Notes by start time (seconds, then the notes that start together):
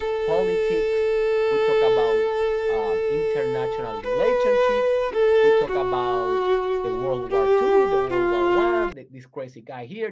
0.00 A4
4.04 B4
5.13 A4
5.68 F#4
7.29 G4
8.10 F4